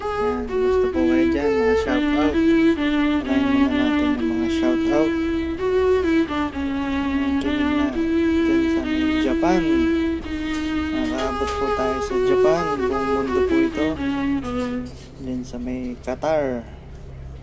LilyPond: \new Staff \with { instrumentName = "viola" } { \time 4/4 \tempo 4 = 129 gis'4 fis'4 e'4 a'4 | d'4 e'4 d'4 cis'4 | d'4 e'2. | fis'4 e'8 d'8 cis'2 |
d'4 e'2 dis'4 | e'2 dis'2 | gis'2 fis'4 gis'8 fis'16 gis'16~ | gis'8 fis'8 e'8 dis'8 cis'4 b4 | }